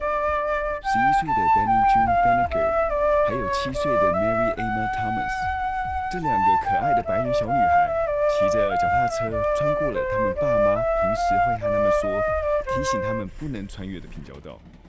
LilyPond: \new Staff \with { instrumentName = "flute" } { \time 4/4 \tempo 4 = 145 d''2 g''4 a''4 | g''4 f''4 e''4 d''4 | cis''4 d''4 e''4 fis''4~ | fis''2. a''4 |
g''8 f''8 e''8 d''8 f''4 e''8 d''8~ | d''4 f''4 e''8 d''4. | c''4 d''4 e''4 f''4 | d''4 dis''4 d''8 c''4. | }